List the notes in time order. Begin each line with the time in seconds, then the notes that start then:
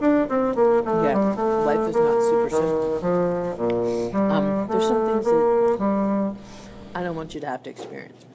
0.00 D4
0.28 C4
0.55 A#3
0.85 A3
1.12 G3
1.35 A3
1.93 A#3
2.50 D#3
3.01 F3
3.56 A#2
4.12 G3
4.67 A3
5.23 A#3
5.78 G3